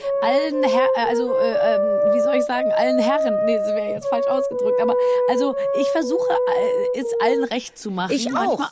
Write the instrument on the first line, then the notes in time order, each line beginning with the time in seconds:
horn
0.00 C#5
0.50 C5
1.02 A#4
1.26 C5
1.51 D5
2.52 D#5
4.01 C#5
4.50 B4
5.50 C#5
6.00 B4
7.01 A#4